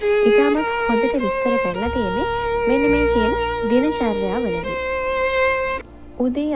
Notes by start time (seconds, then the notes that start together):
0.01 G#4
0.57 A#4
1.19 C5
1.73 A#4
4.63 C5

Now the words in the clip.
ඉතාමත් හොඳට විස්තර කරලා තියෙන්නේ මෙන්න මේ කියන දිනචර්යා වලදී. උදේ